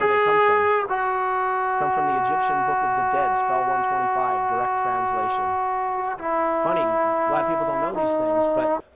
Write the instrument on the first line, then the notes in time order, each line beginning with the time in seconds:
trombone
0.00 G#4
0.88 F#4
6.18 E4
7.94 D#4